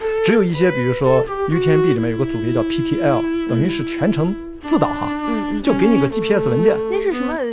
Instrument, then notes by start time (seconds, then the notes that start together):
viola
0.00 A4
0.53 B4
1.04 A4
1.27 G4
1.51 F#4
1.97 E4
4.63 D4
5.63 C#4
6.10 A3
7.11 B3